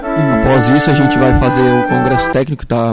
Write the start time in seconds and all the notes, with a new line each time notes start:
0.00 C#4 E4 A4 E5
0.49 D4 F#5
1.41 B3 B4 G5
1.88 F#3 A4
2.10 E3 E4 G4